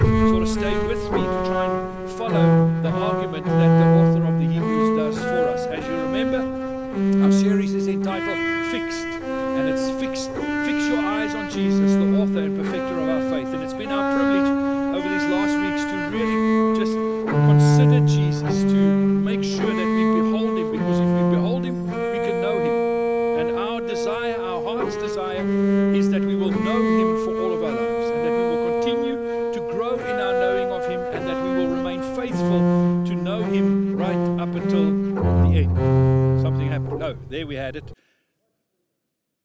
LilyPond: \new Staff \with { instrumentName = "double bass" } { \time 4/4 \tempo 4 = 52 a8 gis8 fis4 e8 fis8 e4 | a8 b8 c'4 g4 e'4 | c'4 d'4 g4 c'4 | cis'4 d'4 a4 d4 |
g4 a4 f4 ais4~ | ais4. gis8 g4 a4 | ais2 b4 c'4 | f4 g8 f8 g8 f,8 c4 | }